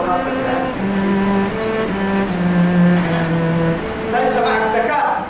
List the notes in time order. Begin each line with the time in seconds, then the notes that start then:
0.00 C4
0.77 G3
1.50 A3
1.90 G3
2.28 F3
3.03 E3
3.79 A3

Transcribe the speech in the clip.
كفت يعني تاي سمعك تكا.